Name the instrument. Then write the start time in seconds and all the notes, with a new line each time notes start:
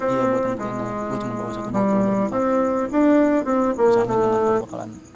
bassoon
0.00 C4
0.58 G#3
1.72 G3
2.31 C4
2.91 D4
3.45 C4
3.77 A#3
4.07 A3